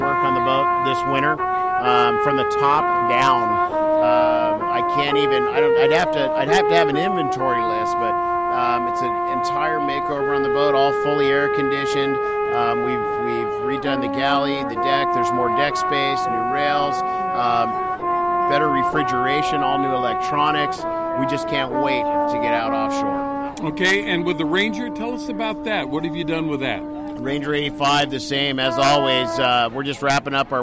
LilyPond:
\new Staff \with { instrumentName = "trombone" } { \time 4/4 \tempo 4 = 65 f'4. fis'8 gis'4 f'4 | dis'4 f'8 gis'8 ais'8 dis'8 gis'8 fis'8 | f'2. gis'4~ | gis'2. cis'4 |
f'4 fis'2~ fis'8 f'8~ | f'8 fis'2 e'4 d'8~ | d'8 cis'4 d'2~ d'8~ | d'2. e'4 | }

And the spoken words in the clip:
work on the boat this winter, um, from the top down. Um, I can't even. I don't. I'd have to. I'd have to have an inventory list, but um, it's an entire makeover on the boat, all fully air conditioned. Um, we've we've redone the galley, the deck. There's more deck space, new rails, um, better refrigeration, all new electronics. We just can't wait to get out offshore. Okay, and with the Ranger, tell us about that. What have you done with that? Ranger 85, the same as always. Uh, we're just wrapping up our